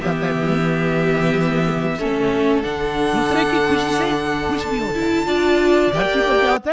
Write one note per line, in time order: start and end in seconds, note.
0.00 1.98 E3
0.00 1.98 B3
0.00 1.98 G4
0.00 2.62 E5
1.98 2.64 A3
1.98 2.62 C#4
1.98 5.27 A4
2.62 5.27 D3
2.62 4.93 D4
2.62 4.60 F#5
4.60 5.91 A5
4.94 5.25 E4
5.25 5.92 D4
5.25 5.91 F4
5.25 6.57 D5
5.92 6.57 A#3
5.92 6.57 G4
5.92 6.57 G5